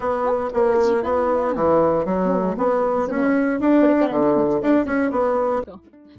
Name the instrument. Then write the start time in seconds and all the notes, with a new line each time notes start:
bassoon
0.00 B3
0.53 A#3
1.03 B3
1.55 E3
2.05 F#3
2.57 B3
3.09 C#4
3.59 D4
4.10 D3
4.62 D4
4.85 C#4
5.11 B3